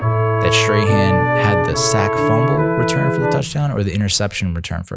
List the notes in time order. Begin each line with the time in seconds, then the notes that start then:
0.00 A2 E4 A4 C#5
0.85 B2 D4 D5
1.31 G#4
1.71 C#3 E4 A4 C#5
2.15 D3
2.57 E3 B4
3.00 G#4
3.20 D4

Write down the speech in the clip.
that Strahan had the sack fumble return for the touchdown or the interception return for